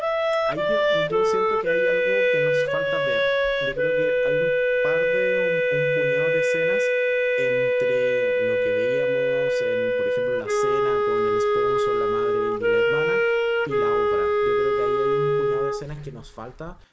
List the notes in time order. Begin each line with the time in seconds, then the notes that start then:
0.00 E5
0.56 D5
1.10 A4
1.64 B4
2.67 C#5
3.75 B4
10.45 G#4
12.60 A#4
13.69 G#4